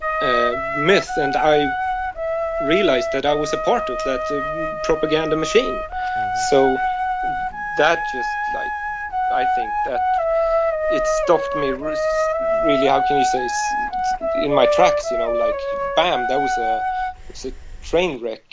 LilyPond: \new Staff \with { instrumentName = "flute" } { \time 4/4 \tempo 4 = 112 dis''4 e''4 fis''2 | e''2 dis''2~ | dis''2. fis''4~ | fis''2 gis''2~ |
gis''4 fis''4 gis''8 fis''8 e''4 | dis''4 cis''4 dis''4 e''4 | fis''4 gis''4 fis''8 e''8 d''4 | e''8 d''8 cis''4 fis''2 | }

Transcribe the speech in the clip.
uh, myth, and I realized that I was a part of that uh, propaganda machine. Mm-hmm. So that just like I think that it stopped me really. How can you say in my tracks? You know, like bam, that was a was a train wreck.